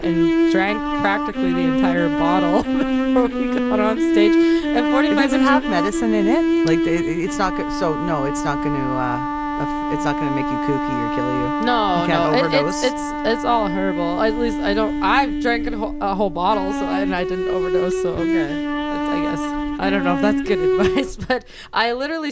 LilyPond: \new Staff \with { instrumentName = "viola" } { \time 4/4 \tempo 4 = 91 e'4 d'4 c'4 d'4 | c'4 b4 e'4 d'4 | c'8 d'8 e'2 d'4~ | d'1~ |
d'1~ | d'1~ | d'4 cis'4 fis'4. e'8 | d'2 cis'4 fis'4 | }